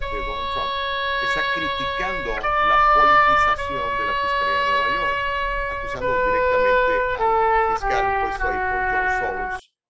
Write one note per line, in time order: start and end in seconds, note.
0.00 2.40 C#5
2.42 3.57 D5
3.57 5.97 C#5
6.00 7.18 B4
7.18 7.78 A4
7.81 8.38 G4
8.38 9.58 F#4